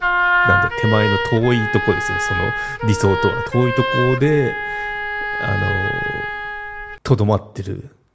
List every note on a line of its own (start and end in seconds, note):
0.00 0.70 F4
0.70 1.40 A#4
1.42 2.79 G#4
2.79 3.49 A#4
3.51 4.21 C5
4.21 6.98 G#4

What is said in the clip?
なんだ、手前の遠いとこですよね、その理想とは。遠いとこで、あの、とどまってる